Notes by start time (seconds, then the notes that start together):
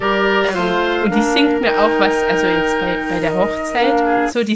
0.00 G3 G4 A#4 D5
0.52 A3 F4 C5 F5
1.07 A#3 D4 A#4
1.61 D#3 D#4 G5
3.23 D#5
3.75 A#3 D4 F5
4.05 G#4